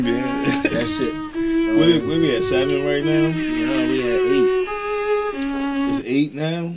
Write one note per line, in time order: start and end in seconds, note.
0.02 0.64 C#4
0.64 1.31 D#4
1.34 1.99 E4
1.99 2.99 F#4
3.02 3.31 E4
3.31 3.97 D#4
3.97 4.64 F#4
4.66 5.33 G#4
5.33 5.99 C#4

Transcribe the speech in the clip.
Yeah. That shit. Where, um, where we at seven right now? Nah, we at eight. It's eight now.